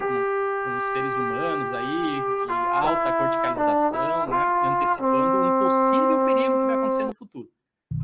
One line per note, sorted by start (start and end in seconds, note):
0.00 2.48 G4
2.48 2.84 F4
2.85 3.56 E4
3.56 3.92 D4
3.92 4.28 E4
4.30 4.98 F4
4.98 7.12 C4